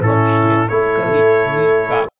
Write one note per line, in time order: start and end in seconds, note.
0.00 0.69 A2
0.00 0.69 C#4
0.00 0.69 E4
0.00 0.68 A4
0.68 2.08 A3
0.68 2.07 E4
0.68 2.07 A4
0.68 2.06 C#5